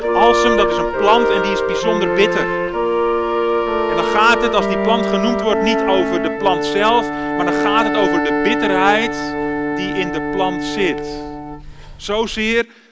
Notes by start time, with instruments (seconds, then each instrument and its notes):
0.00 bassoon A#3, clarinet F4, flute D5, oboe D5
0.68 oboe A#4
0.92 bassoon D#3, clarinet G4, flute C5
1.81 bassoon F3, clarinet F4, oboe A4
2.72 bassoon A#3, oboe A#4, flute D5
3.65 bassoon A3
4.55 bassoon G3, clarinet G4, flute E5
5.46 bassoon A3, clarinet C#4, oboe A4
6.36 bassoon D3, clarinet D4, flute F#5